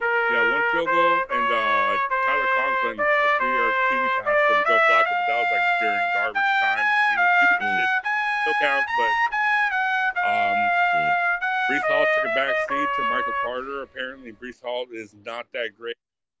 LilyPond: \new Staff \with { instrumentName = "trumpet" } { \time 4/4 \tempo 4 = 142 ais'2 c''4 cis''4~ | cis''4 c''2 d''4 | c''2 d''4 e''4 | f''2. g''4 |
gis''4 f''4 fis''4 gis''4~ | gis''4 ais''4 gis''4 fis''4 | f''2. fis''4 | dis''4 e''8 dis''8 cis''2 | }